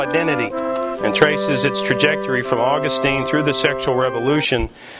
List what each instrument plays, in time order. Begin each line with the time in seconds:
0.00 bassoon B3, clarinet D4 G5, saxophone D5
0.25 clarinet F5
0.48 bassoon C4, clarinet E4 E5, saxophone C5
0.76 clarinet F4
0.96 bassoon G3, clarinet G4 D5, saxophone B4
2.42 bassoon C3, saxophone C5, clarinet E5
3.96 clarinet G5
4.24 saxophone A#4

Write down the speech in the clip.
identity and traces its trajectory from Augustine through the sexual revolution